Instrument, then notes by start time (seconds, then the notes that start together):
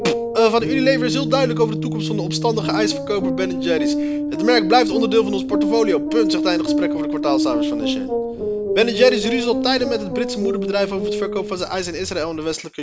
tuba
0.00 A#3
0.60 D#3
2.62 D#4
2.89 C#4
3.20 C4
3.76 D4
4.32 D#4
4.91 C4
5.49 D4
6.06 D#4
6.65 D4
7.21 D#4
7.52 D4
7.80 C4
8.08 A#3
8.39 G#3
8.65 G3
8.93 G#3
9.23 A#3
9.50 C4
9.81 C#4
10.10 B3
10.40 G3
10.96 G#3